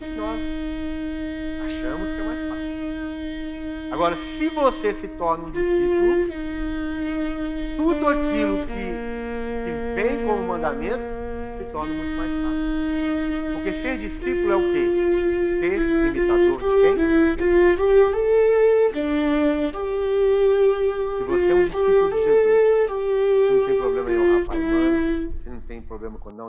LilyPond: \new Staff \with { instrumentName = "viola" } { \time 4/4 \tempo 4 = 76 dis'1~ | dis'2. f'4 | dis'2 d'4 ais4~ | ais2. dis'4~ |
dis'2 f'2 | e'8 f'8 g'8 e'8 f'8 g'8 a'4 | d'4 g'2 f'8 g'8 | a'4 g'4. f'8 e'4 | }